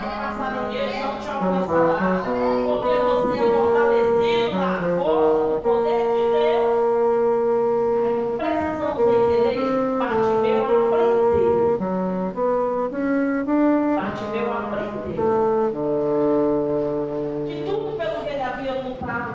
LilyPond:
\new Staff \with { instrumentName = "bassoon" } { \time 4/4 \tempo 4 = 107 gis2~ gis8 fis8 e8 fis8 | b,4 b4 ais2 | fis8 f8 dis4 ais2~ | ais2. dis'4 |
ais4 c'4 a4 ais4~ | ais4 fis4 b4 cis'4 | d'4 gis2 a4 | d1 | }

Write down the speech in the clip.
do passarinheiro não te alcançará. Porque você é fortalecido na força do poder de Deus. Precisamos entender isso. Bartimeu aprendeu. Bartimeu aprendeu. Que tudo pelo que ele havia lutado,